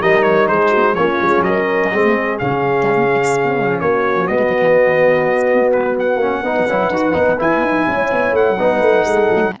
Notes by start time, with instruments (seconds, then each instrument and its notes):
0.00 tuba G3, trombone D#4, horn A#4, trumpet D#5
0.23 trumpet C#5
0.48 tuba G#3, horn G#4, trumpet C5
0.70 horn F#4
0.94 tuba A#3, trombone C#4, horn F4, trumpet C#5
1.22 tuba G#3
1.40 tuba F#3, horn A#4, trumpet D#5
1.91 tuba G#3, trombone C4, horn G#4
2.38 tuba C#3, trombone C#4, trumpet F5
3.80 tuba A#3, horn F#4, trumpet C#5
4.27 tuba B3, trombone B3, trumpet D#5
5.72 trumpet B4
5.99 trumpet F#5
6.15 tuba A#3, trombone C#4
6.42 tuba B3, trombone D#4, horn B4
6.66 tuba C#4, trombone E4
6.89 tuba D#4, trombone F#4
7.13 tuba B3, trombone D#4
7.38 trombone E4, tuba E4, trumpet G#5
7.62 tuba D#4
7.88 tuba C#4, horn C#5
8.12 tuba B3
8.32 tuba A3, trumpet F#5
8.57 tuba B3, trombone D#4, horn B4
8.80 tuba A3
9.04 tuba G#3, horn A4
9.29 tuba F#3